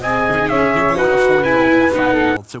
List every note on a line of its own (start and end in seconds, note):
0.00 0.48 C4
0.00 0.95 G#4
0.00 0.47 D#5
0.00 0.48 G#5
0.48 0.94 C#4
0.48 0.97 C#5
0.48 0.95 E5
0.94 1.42 D#4
0.94 1.42 F#4
0.94 2.12 B4
0.94 1.43 F#5
1.43 1.90 E4
1.43 1.92 E4
1.43 1.91 G#5
1.92 2.37 B3
1.92 2.37 D#4
1.92 2.37 F#5
2.12 2.36 A4